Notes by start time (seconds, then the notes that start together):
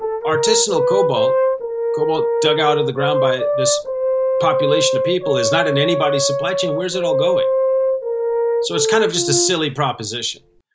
0.00 A4
0.21 A#4
0.68 B4
1.13 C5
1.60 A#4
2.95 C5
3.38 D5
3.84 C5
5.20 C#5
6.91 C5
8.02 A#4
8.70 A4
9.13 F4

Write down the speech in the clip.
artisanal cobalt, cobalt dug out of the ground by this population of people, is not in anybody's supply chain, where's it all going? So it's kind of just a silly proposition.